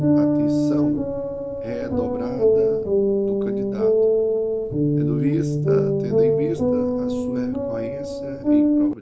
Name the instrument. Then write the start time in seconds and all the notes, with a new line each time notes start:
tuba
0.00 D4
0.96 C#4
1.90 B3
2.37 A3
2.85 G3
3.77 A3
4.71 D3
5.63 G3
6.10 A3
6.58 B3
7.52 C#4
8.44 D4